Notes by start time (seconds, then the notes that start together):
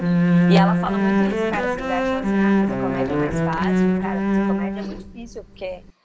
0.00 F3
0.86 G3
1.30 A3
1.56 B3
1.78 C4
2.23 G3
2.67 C3
3.08 D3
3.32 E3
3.59 F#3
4.00 G3